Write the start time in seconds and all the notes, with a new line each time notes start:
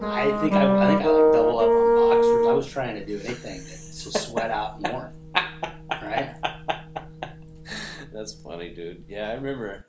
0.00 G#3
0.49 G3
1.02 D#3
1.58 A#3
2.59 D#3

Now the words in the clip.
I think I, I think I like double up on boxers. I was trying to do anything to, to sweat out more. Right? That's funny, dude. Yeah, I remember.